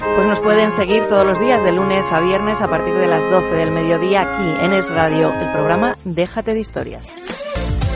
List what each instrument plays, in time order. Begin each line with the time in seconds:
0.00 tuba G#3, trombone D#4, horn G#4, trumpet C5
0.41 tuba F3, trombone F4, trumpet C#5
0.87 tuba G3, trombone D#4, horn A#4, trumpet D#5
1.15 trumpet C#5
1.31 tuba G#3, horn G#4, trumpet C5
1.76 tuba C#3, trombone F4, trumpet C#5
2.63 tuba G#3, trombone C4, trumpet D#5
4.19 trombone C#4, tuba C#4, trumpet F5
4.86 trumpet F#5
5.07 tuba C4, trombone D#4, trumpet G#5
5.52 tuba G#3, horn C5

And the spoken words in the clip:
Pues nos pueden seguir todos los días de lunes a viernes a partir de las 12 del mediodía aquí en Es Radio, el programa Déjate de Historias.